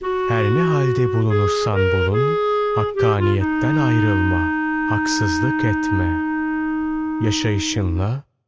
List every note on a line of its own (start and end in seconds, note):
0.01 1.27 F#4
1.27 1.69 G#4
1.72 2.11 A#4
2.11 2.94 G#4
2.94 3.15 G4
3.18 3.37 F4
3.37 8.02 D#4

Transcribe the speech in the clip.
Her ne halde bulunursan bulun, hakkaniyetten ayrılma, haksızlık etme. Yaşayışınla,